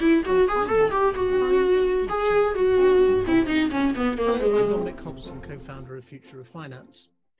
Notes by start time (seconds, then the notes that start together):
0.00 E4
0.25 F#4
0.48 G#4
0.68 A4
0.91 G4
1.15 F#4
2.08 G#4
2.54 F#4
3.27 E4
3.46 D#4
3.71 C#4
3.95 B3
4.18 A#3
4.40 G#3